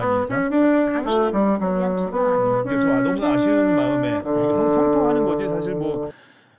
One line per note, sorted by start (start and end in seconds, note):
0.00 0.27 B3
0.29 0.50 C#4
0.50 1.03 D4
1.04 1.31 A3
1.32 1.59 G3
1.59 2.11 F#3
2.11 2.64 B3
2.64 3.17 C#4
3.20 4.23 D4
4.23 6.09 D3